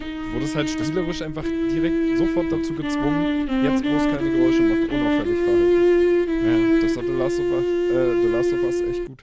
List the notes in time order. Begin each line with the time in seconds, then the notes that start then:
0.00 D#4
1.42 E4
2.82 D4
3.47 C4
3.82 D4
4.19 E4
4.90 D4
5.24 F4
6.27 E4
7.00 F4